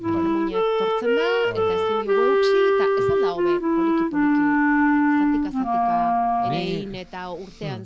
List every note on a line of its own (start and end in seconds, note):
0.00 0.51 E4
0.51 1.02 A4
1.02 1.53 A#4
1.54 2.05 A4
2.05 3.33 G4
3.34 3.59 F4
3.59 4.10 E4
4.10 5.50 D4
5.50 5.63 C4
5.63 6.65 A#3